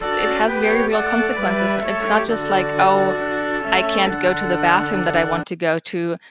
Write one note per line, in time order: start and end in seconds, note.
0.00 0.23 D4
0.00 0.47 F#4
0.00 0.42 A4
0.00 0.44 D5
0.23 0.45 C#4
0.44 0.90 B3
0.44 0.91 G4
0.44 0.67 B4
0.44 0.90 G5
0.67 0.89 C#5
0.90 1.37 A3
0.90 1.36 A4
0.90 1.81 D5
0.90 1.36 F#5
1.36 1.82 G3
1.36 1.81 B4
1.36 2.27 E5
1.81 2.27 A3
1.81 2.03 A4
1.81 2.27 C#5
2.06 2.29 G4
2.27 3.18 D3
2.27 3.61 F#4
2.27 5.43 A4
2.27 3.63 D5
3.18 3.63 D4
3.61 4.09 A3
3.61 4.06 C#4
3.61 4.08 E5
4.08 5.43 D3
4.08 5.43 D4
4.08 5.43 F#5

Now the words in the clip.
It has very real consequences. It's not just like oh I can't go to the bathroom that I want to go to,